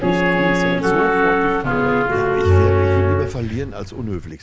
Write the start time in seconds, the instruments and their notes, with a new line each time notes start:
0.00 tuba F3, viola C#4, oboe G#4, clarinet C#5
0.81 tuba F#3, oboe F#4, clarinet A4
1.62 tuba C#3, viola B3, oboe F4, clarinet G#4
2.07 viola A3, clarinet F#4
2.43 tuba F#2, oboe C#4